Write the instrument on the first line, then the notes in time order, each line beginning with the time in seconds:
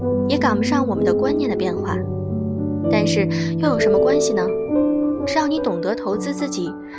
tuba
0.00 B3
0.95 G#3
1.90 F#3
2.82 E3
3.77 A3
4.68 D4
5.19 C#4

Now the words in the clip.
也赶不上我们的观念的变化，但是又有什么关系呢？只要你懂得投资自己，